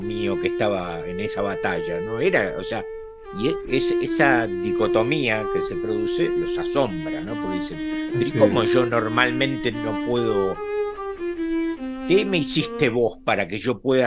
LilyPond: \new Staff \with { instrumentName = "viola" } { \time 4/4 \tempo 4 = 148 f'2 a'2~ | a'1 | g'4 f'4 e'4 f'4~ | f'4 g'4 f'2~ |
f'4 dis'4 d'4 dis'4 | f'8 dis'8 f'4 dis'2 | d'4 g'4 gis'4 g'8 f'8 | e'4 c'2 ais4 | }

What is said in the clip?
mío que estaba en esa batalla, ¿no? Era, o sea, y e- es, esa dicotomía que se produce los asombra, ¿no? Porque dicen, pero ¿y cómo yo normalmente no puedo? ¿Qué me hiciste vos para que yo pueda